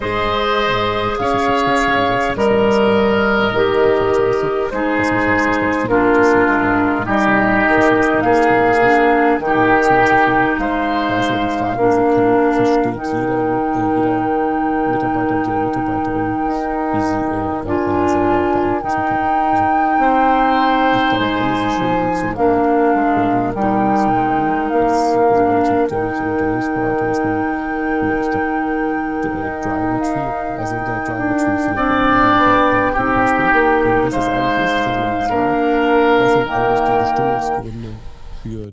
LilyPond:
<<
  \new Staff \with { instrumentName = "flute" } { \time 4/4 \tempo 4 = 51 dis''4 f''4 dis''2 | c''4 ais'4 dis''4 f''4 | g''4 f''2 g''4~ | g''2. gis''4 |
g''2 gis''4 f''4 | g''4 f''4 g''2~ | g''4. f''8 g''2~ | g''4 f''2 g''4 | }
  \new Staff \with { instrumentName = "oboe" } { \time 4/4 c''4 cis''4 ais'2 | gis'4 f'4 g'4 gis'4 | g'4 c''4 ais'2~ | ais'1~ |
ais'4 c''2 ais'4~ | ais'1~ | ais'2. d''4 | g'4 c''4 ais'2 | }
  \new Staff \with { instrumentName = "clarinet" } { \time 4/4 gis'2 ais'4 g'4 | dis'4 d'4 dis'4. d'8 | dis'2 d'4 dis'4~ | dis'2. f'4 |
dis'2. d'4 | dis'4. d'8 dis'2~ | dis'2. d'4 | dis'2 d'4 ais4 | }
  \new Staff \with { instrumentName = "bassoon" } { \time 4/4 gis4 cis'4 g4 dis4 | gis4 ais8 gis8 g8 dis8 ais4 | dis4 gis4 ais4 dis4~ | dis2 dis'4 d'4 |
dis'4 c'4 gis8 f8 ais8 gis8 | g8 gis8 ais4 dis2~ | dis4 dis'4. d'8 c'8 b8 | c'8 ais8 gis4 ais4 dis4 | }
>>